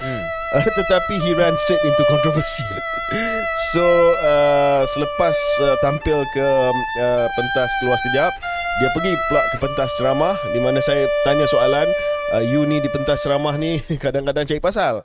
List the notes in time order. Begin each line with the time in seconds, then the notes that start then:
0.00 E5
1.19 D5
2.36 E5
4.79 D5
6.01 A5
7.17 G5
8.42 F5
8.97 E5
9.61 D5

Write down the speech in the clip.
Hmm. Uh, tetapi he ran straight into controversy. so uh, selepas uh, tampil ke uh, pentas keluar sekejap, dia pergi pula ke pentas ceramah di mana saya tanya soalan, uh, you ni di pentas ceramah ni kadang-kadang cari pasal.